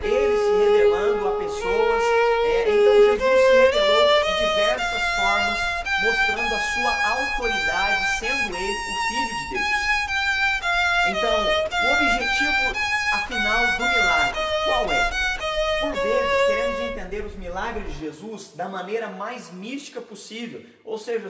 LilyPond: \new Staff \with { instrumentName = "violin" } { \time 4/4 \tempo 4 = 113 gis'2. ais'4~ | ais'4 gis'4 c''4 d''4 | dis''4 f''2 g''4 | gis''2 g''4. gis''8 |
ais''2 gis''4 g''4 | f''4 dis''4 f''4 g''4 | gis''4 fis''4 f''4 dis''4 | f''8 fis''8 dis''4 cis''2 | }